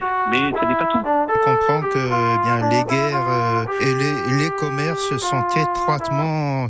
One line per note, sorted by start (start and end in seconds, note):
0.00 0.52 F#4
0.55 1.04 E4
1.04 1.28 D4
1.28 1.80 A4
1.81 2.07 G4
2.10 2.59 F4
2.59 2.86 D4
2.88 3.12 E4
3.12 3.64 F4
3.66 5.21 G4
5.21 5.99 F4
5.99 6.25 E4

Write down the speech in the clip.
mais ça n'est pas tout. On comprend que eh bien les guerres euh, et les, les commerces sont étroitement